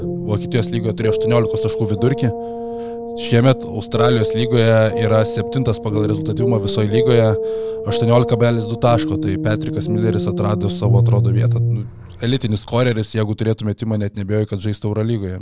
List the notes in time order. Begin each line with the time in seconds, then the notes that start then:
0.00 F3
1.00 A3
1.96 A#3
3.93 A3
4.89 A#3
5.90 D#3
6.37 G3
6.89 A3
7.87 A#3
8.86 D#3
9.84 F3
10.83 A#2